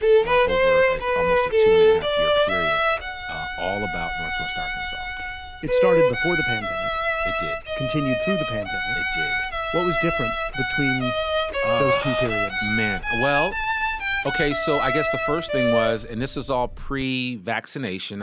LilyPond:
\new Staff \with { instrumentName = "violin" } { \time 4/4 \tempo 4 = 120 a'8 b'8 c''4 b'4 a'4 | d''4 e''4 fis''2~ | fis''2.~ fis''16 b'8.~ | b'16 fis''4 e''2 dis''8.~ |
dis''4~ dis''16 fis''4.~ fis''16 e''4~ | e''4 fis''4 dis''4 cis''4 | dis''8 e''8 fis''4 gis''4 a''4 | g''8 fis''8 e''2 d''4 | }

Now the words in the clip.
uh, over a, almost a two and a half year period, uh, all about Northwest Arkansas. It started before the pandemic. It did. Continued through the pandemic. It did. What was different between uh, those two periods? Man, well, Okay, so I guess the first thing was, and this is all pre-vaccination.